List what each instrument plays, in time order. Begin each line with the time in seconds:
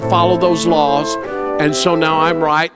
0.00 double bass A2, horn C4 E4, flute A4
0.39 double bass A3
0.64 horn D4, flute B4
0.79 horn E4 A4, flute C5
1.24 double bass B3, horn D4 G4, flute D5
1.66 double bass C4, horn C4, flute E5
1.88 horn A4
2.08 double bass G#3, horn B3 B4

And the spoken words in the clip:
follow those laws and so now I'm right